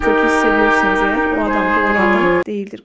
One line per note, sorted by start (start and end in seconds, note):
0.00 1.46 D#3
0.00 1.94 D#4
0.00 1.44 G4
0.00 1.45 A#4
1.45 1.95 G#3
1.45 2.43 G#4
1.45 1.93 C5
1.93 2.20 G3
1.93 2.43 F4
1.93 2.42 C#5
2.20 2.43 F3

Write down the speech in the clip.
kötü hissediyorsanız eğer o adam doğru adam değildir